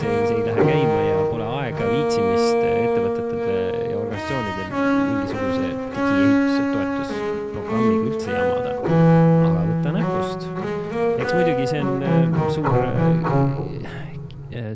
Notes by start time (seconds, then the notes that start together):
0.00 A#3
0.61 D#3
1.78 A#3
4.13 D#4
4.71 C#4
5.33 C4
5.93 C#4
7.09 G#3
7.68 A3
8.25 B3
8.87 E3
10.01 F#3
10.61 G#3
10.91 A#3
11.22 B3
11.79 F#3
12.06 E3
12.36 D#3
12.68 B2
12.96 E3
13.28 C#3